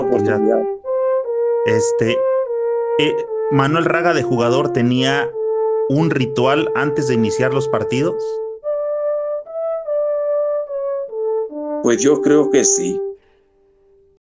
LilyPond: \new Staff \with { instrumentName = "horn" } { \time 4/4 \tempo 4 = 146 g'2 c''4 ais'4~ | ais'4 c''4 ais'2 | a'4 f'2. | ais'4 a'4. gis'8 a'4~ |
a'1~ | a'4 d''2 e''4 | d''2 cis''4 a'4 | d'4 g'2. | }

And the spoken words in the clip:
oportunidad. Este, eh, Manuel Raga de jugador tenía un ritual antes de iniciar los partidos? Pues yo creo que sí.